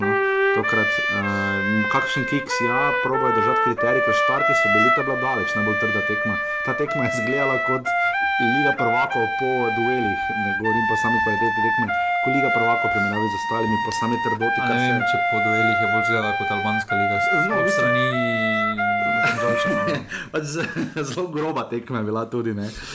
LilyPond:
\new Staff \with { instrumentName = "trumpet" } { \time 4/4 \tempo 4 = 96 g'4 d''4 c''2 | b'4 a'4 d''4 e''4 | d''2. e''4~ | e''8 f''8 g''4 f''8 g''4.~ |
g''4 a''2 f''4~ | f''4 ais''2 g''4 | f''2 g''4 f''4 | d''4 e''4 f''4 d''4 | }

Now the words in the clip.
No. Tokrat, uh, kakšen kiks, ja, proboje držati kriterij, ker štarti so bili ta bila daleč, najbolj trda tekma. Ta tekma je izgledala kot Liga prvakov po duelih, ne govorim pa sami kvaliteti tekme ko liga prvako primerjavi z ostalimi, pa sami trdoti. Ne vem, se... če po duelih je bolj zgleda kot albanska liga. No, v strani žalčana. No. Pač zelo groba tekma je bila tudi.